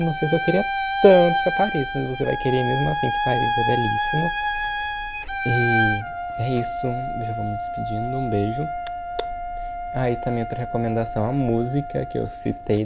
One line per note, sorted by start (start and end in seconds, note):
0.00 2.24 G5
2.24 5.24 G#5
5.27 6.01 G5
6.01 12.76 F5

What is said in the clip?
não sei se eu queria tanto para Paris, mas você vai querer mesmo assim, que Paris é belíssimo. E é isso, já vou me despedindo, um beijo. Aí ah, também outra recomendação, a música que eu citei